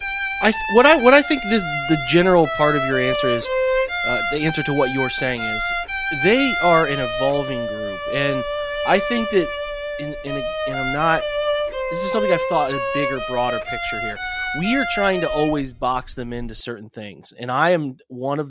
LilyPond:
\new Staff \with { instrumentName = "violin" } { \time 4/4 \tempo 4 = 123 g''4 a''4 g''8 f''4.~ | f''4 e''4 d''4 c''4 | f''4 g''2 f''4 | g''4 f''4 dis''4 d''4~ |
d''1~ | d''4 dis''4 f''8 dis''8 d''4 | c''2 cis''4 dis''4 | f''4 fis''4 f''4 dis''4 | }